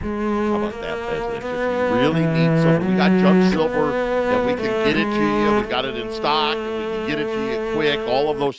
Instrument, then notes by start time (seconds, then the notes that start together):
cello
0.02 G#3
0.71 A#3
1.41 B3
2.11 E3
2.81 F#3
3.54 B3
4.58 A3
4.95 G#3
5.64 A3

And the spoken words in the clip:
How about that is? If you really need silver, we got junk silver and we can get it to you. We've got it in stock and we can get it to you quick. All of those